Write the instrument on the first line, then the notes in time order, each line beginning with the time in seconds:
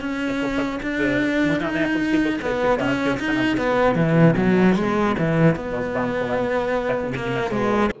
cello
0.00 C#4
0.82 D4
1.60 D#4
2.41 B3
2.79 C#4
3.19 D#4
3.57 B3
3.95 E3
4.36 F#3
4.75 G#3
5.18 E3
5.56 B3
7.14 A#3
7.50 G#3